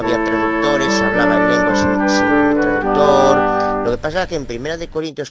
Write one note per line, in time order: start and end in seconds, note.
0.00 0.85 A3
0.00 1.12 E4
0.00 1.98 A4
0.00 1.13 C#5
0.85 1.12 G3
1.12 1.68 F#3
1.12 2.80 D4
1.12 1.69 D5
1.68 2.25 G3
1.68 1.97 C5
1.98 2.54 G4
1.98 2.28 B4
2.26 2.80 D3
2.26 2.55 A4
2.55 2.84 F#4
2.55 2.80 B4
2.80 3.93 G2
2.80 3.93 B3
2.80 3.97 D4
2.80 3.93 G4